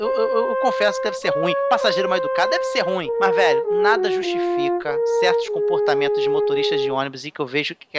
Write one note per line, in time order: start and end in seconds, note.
0.02 1.21 C5
1.21 1.80 C#5
1.80 3.01 C5
3.04 3.64 A#4
3.64 3.93 G#4
3.93 4.21 F#4
4.21 4.82 F4
4.85 5.45 A#4
5.45 6.97 G#4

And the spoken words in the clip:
Eu, eu- eu- eu confesso que deve ser ruim. Passageiro mal educado deve ser ruim. Mas, velho, nada justifica certos comportamentos de motoristas de ônibus e que eu vejo que